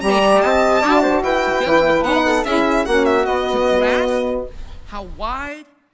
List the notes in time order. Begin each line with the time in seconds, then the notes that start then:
0.00 G3 G4 D5 A#5
0.41 C4 D#5 A5
0.80 D4 F#4 D5
1.01 C5
1.22 E4 B4 G5
1.64 E3 E4
2.02 B3 D#4 F#5
2.25 A4
2.44 C#4 E4 G#4 E5
2.85 A#3 C#4 F#4 F#5
3.05 E5
3.24 B3 D#5